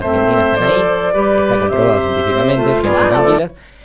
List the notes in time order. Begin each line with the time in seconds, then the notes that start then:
0.00 A3 C4 C5 E5
0.55 F3 A4 D5
1.13 G3 G4 B4
1.68 C3 C5 E5
2.27 C4
2.55 A3 F4
2.83 B3 G#4 D5
3.12 A3 A4